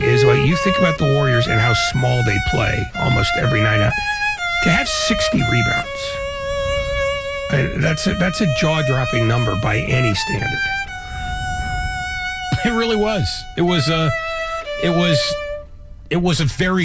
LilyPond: \new Staff \with { instrumentName = "violin" } { \time 4/4 \tempo 4 = 123 gis'4 cis''4 dis''4 f''4 | fis''2 f''4 dis''4 | gis''4 f''4 dis''4 f''4 | cis''1 |
dis''1~ | dis''16 e''8 a''8 g''4 fis''4.~ fis''16~ | fis''1 | e''2 d''2 | }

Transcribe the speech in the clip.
is like you think about the Warriors and how small they play almost every night out. To have sixty rebounds, that's a, that's a jaw dropping number by any standard. It really was. It was a. It was. It was a very